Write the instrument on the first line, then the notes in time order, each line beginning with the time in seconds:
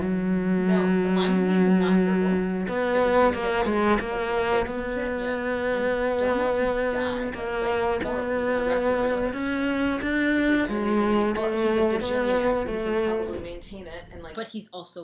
cello
0.00 F#3
2.68 B3
3.34 A#3
3.65 G#3
3.99 A#3
4.66 B3
7.33 A#3
8.03 B3
9.33 C#4
10.01 D4
10.68 G#3
11.36 A3
12.00 B3
12.66 A3